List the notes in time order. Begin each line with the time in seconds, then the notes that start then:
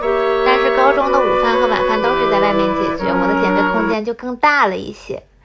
0.00 A#3 G4 C#5 E5
0.99 B3 F#4 B4 D5
1.51 C#5
1.98 E3 G4 D5
2.49 E4
2.97 F#3 C#4 A#4 C#5
3.44 D4
3.73 E4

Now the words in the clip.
但是高中的午饭和晚饭都是在外面解决，我的减肥空间就更大了一些。